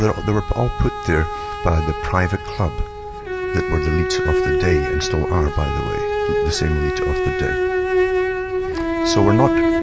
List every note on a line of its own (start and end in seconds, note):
0.01 3.25 G#4
3.25 5.43 F#4
5.45 6.54 G#4
6.54 8.72 F#4
8.73 9.82 E4